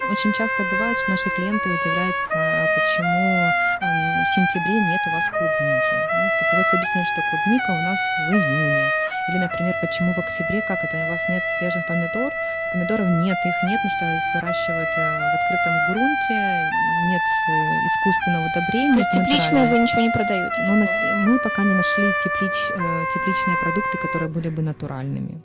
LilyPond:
\new Staff \with { instrumentName = "trumpet" } { \time 4/4 \tempo 4 = 79 c''2 cis''4 dis''4 | f''4 g''4 gis''4 dis''4 | e''4 gis''4 fis''4 dis''4 | fis''8 e''2.~ e''8~ |
e''4. f''8 g''4 e''4 | f''4 g''4 a''2 | g''4 f''2 e''4 | d''2 c''2 | }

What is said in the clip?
Очень часто бывает, что наши клиенты удивляются, а почему в сентябре нет у вас клубники. Ну, приходится объяснять, что клубника у нас в июне. Или, например, почему в октябре, как это, у вас нет свежих помидор? Помидоров нет, их нет, потому что их выращивают э, в открытом грунте, нет э, искусства искусственного удобрения. То есть тепличное вы ничего не продаете? Но нас, мы пока не нашли теплич, э, тепличные продукты, которые были бы натуральными.